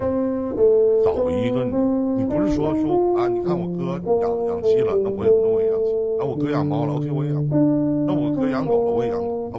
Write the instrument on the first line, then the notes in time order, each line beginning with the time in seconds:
tuba
0.00 C4
0.56 A3
1.15 B3
1.71 C4
2.29 D4
2.62 D#4
2.88 F4
3.44 F3
4.05 A#3
4.62 A3
4.90 G3
5.21 A3
6.34 D3
7.51 D4
8.35 C4
8.65 A#3